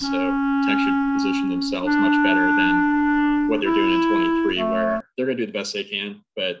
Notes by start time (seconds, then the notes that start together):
0.01 C#4
1.83 D4
3.62 E4
4.55 A3